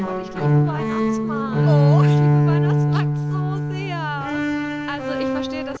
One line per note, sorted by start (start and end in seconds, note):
0.00 0.38 F#3
0.40 0.78 D3
0.78 1.53 A3
1.53 4.23 D3
4.23 4.98 D4
4.98 5.75 C4